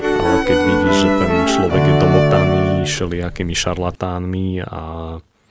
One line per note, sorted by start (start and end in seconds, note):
0.00 0.21 D4
0.00 0.22 F#4
0.00 0.43 A4
0.00 0.85 F#5
0.22 0.43 C#4
0.22 0.43 E4
0.43 0.63 B3
0.43 1.27 D4
0.43 1.26 B4
0.63 0.83 A3
0.86 1.28 G3
0.86 1.69 E5
1.26 1.69 A3
1.26 1.67 C#4
1.26 1.46 A4
1.46 1.66 G4
1.67 2.95 D3
1.67 2.92 A3
1.67 2.92 F#4
1.67 2.94 D5